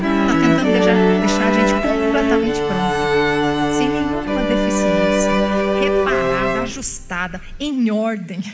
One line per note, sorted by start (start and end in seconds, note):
0.00 0.31 G3
0.00 0.59 C#4
0.00 0.61 E4
0.00 0.63 E5
0.33 0.61 E3
0.59 1.22 F#3
0.59 1.80 D4
0.59 1.21 A4
0.59 0.93 D5
0.95 2.45 E5
1.21 1.83 G3
1.21 1.81 B4
1.83 2.43 A3
1.83 2.43 C#4
1.83 4.26 A4
2.43 4.24 D3
2.43 5.46 D4
2.43 4.27 F#5
4.25 6.07 G3
4.25 6.08 B4
4.25 6.08 D5
5.46 6.67 G4
6.08 6.69 C3
6.08 6.69 C5
6.08 6.68 E5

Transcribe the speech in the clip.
Está tentando deixar, deixar a gente completamente pronta, sem nenhuma deficiência, reparada, ajustada, em ordem.